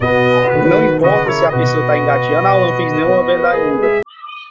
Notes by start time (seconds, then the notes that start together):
0.00 B2 B3 F#4 D#5
0.48 D#3 B4
1.00 C#3 F#4 B4 D#5
1.25 E4 A#4 C#5
1.48 B2 F#4 B4 D#5
3.05 B3
3.51 A#3 G#4
3.77 G#3 E5